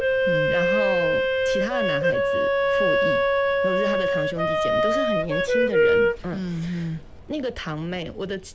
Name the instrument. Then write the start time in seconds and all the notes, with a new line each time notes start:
clarinet
0.00 C5
1.69 C#5
2.01 C5
2.12 C#5
4.36 D#5
5.29 C#5
5.48 B4
5.70 A#4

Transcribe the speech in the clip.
嗯，然后其他的男孩子附议。都是他的堂兄弟姐妹，都是很年轻的人。嗯，嗯那个堂妹，我的